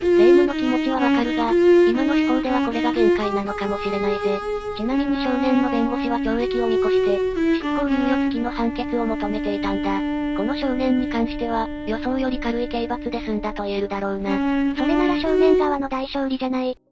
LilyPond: \new Staff \with { instrumentName = "viola" } { \time 4/4 \tempo 4 = 122 f'4 dis'4 cis'8 dis'8 f'4 | dis'4 cis'8 dis'8 f'8 g'8 gis'4~ | gis'2 cis'2~ | cis'4 fis'2 e'8 d'8 |
cis'4 d'2.~ | d'1~ | d'1~ | d'4 cis'4 d'4 fis'4 | }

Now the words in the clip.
霊夢の気持ちはわかるが、今の司法ではこれが限界なのかもしれないぜ。ちなみに少年の弁護士は懲役を見越して、執行猶予付きの判決を求めていたんだ。この少年に関しては、予想より軽い刑罰で済んだと言えるだろうな。それなら少年側の大勝利じゃない。